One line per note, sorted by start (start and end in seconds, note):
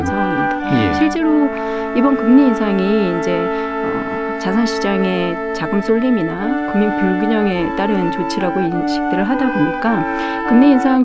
0.00 0.61 B3
0.00 1.19 D4
0.00 0.58 G4
0.00 0.59 G5
0.59 1.17 G3
0.59 1.16 D5
0.59 1.17 F#5
1.17 6.36 A3
1.17 6.39 C#4
1.17 9.27 A4
1.17 6.37 E5
6.37 7.54 D4
6.37 7.52 F#5
7.53 8.69 C#4
7.53 7.83 E4
7.53 8.39 A5
7.83 8.11 D4
8.12 8.68 E4
8.39 8.68 G5
8.68 9.83 D4
8.68 9.28 D4
8.68 9.25 F#5
9.27 9.85 B3
9.27 9.83 B4
9.27 10.42 G5
9.83 10.42 C#4
9.83 10.97 E4
9.83 10.97 A4
10.42 10.68 D4
10.42 10.97 F#5
10.68 10.97 C#4